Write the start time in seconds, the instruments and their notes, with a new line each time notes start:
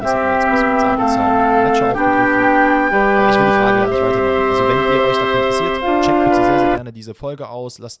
0.00 clarinet C4, bassoon C4, oboe G4, flute E5
0.48 bassoon B3
0.97 bassoon A3, oboe A4, flute F5
1.94 bassoon B3, clarinet D4, oboe G4, flute G5
2.90 bassoon G3, clarinet G4, oboe B4
3.85 bassoon C4, oboe C5, flute E5
5.81 bassoon D4, clarinet F4, flute F5
6.29 oboe B4